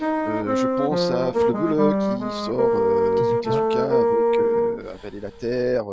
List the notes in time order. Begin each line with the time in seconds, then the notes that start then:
0.00 D#4
0.45 C4
0.89 F3
1.33 A#3
1.52 G#3
1.77 G3
2.19 G#3
2.56 A#3
3.43 A3
3.88 A#3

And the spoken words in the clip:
Euh, je pense à Fleubele qui sort euh, du Tezuka. Tezuka avec euh, Avaler la Terre,